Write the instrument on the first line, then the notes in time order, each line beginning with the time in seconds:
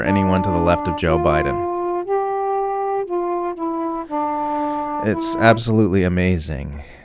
saxophone
0.00 D4
1.03 F4
2.04 G4
3.05 F4
3.54 E4
4.06 D4
5.08 E4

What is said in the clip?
anyone to the left of Joe Biden. It's absolutely amazing